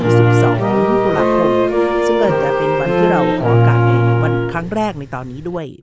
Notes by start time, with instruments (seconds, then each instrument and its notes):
0.00 double bass A#2, viola D4, saxophone F4, clarinet A#4
0.56 double bass G3, viola G4, saxophone A#4, clarinet D#5
1.14 double bass A3, viola F4, saxophone C5
1.69 double bass A#3, saxophone A#4, clarinet D5
2.27 double bass D#3, viola G4, clarinet C5
2.83 double bass F3, viola F4, saxophone A4
3.14 viola D#4
3.41 double bass A#2, viola C#4, saxophone F4, clarinet A#4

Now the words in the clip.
22 ตุลาคม ซึ่งก็จะเป็นวันที่เราออกอากาศในวันครั้งแรกในตอนนี้ด้วย